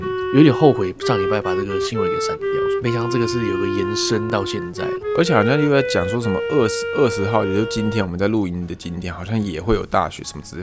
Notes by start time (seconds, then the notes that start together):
0.00 F#4
0.99 G4
1.40 F#4
1.66 G4
1.91 A4
2.38 G4
2.82 F4
4.74 F#4
5.00 G#4
5.23 A#4
5.71 B4
6.20 A#4